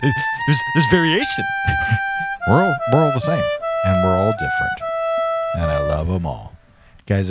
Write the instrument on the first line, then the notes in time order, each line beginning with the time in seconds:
clarinet
0.00 A5
0.37 A#5
1.18 G5
2.39 F5
2.78 E5
3.20 D5
3.60 E5
4.36 F#5
4.79 E5
5.59 D5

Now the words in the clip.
It- there's there's variation. We're all, we're all the same, and we're all different, and I love them all, guys.